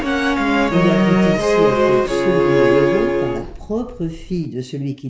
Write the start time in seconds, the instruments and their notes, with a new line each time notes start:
0.00 cello A#3, viola C#4, violin C#5 F#5
0.36 cello G#3, violin F5
0.71 cello F#3, viola A#4, violin D#5
1.36 cello G#3, viola G#4, violin C5
1.72 viola F#4
2.06 cello C#3, viola F4, violin G#4 C#5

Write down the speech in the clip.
On aboutit ici à faire sauver le héros par la propre fille de celui qui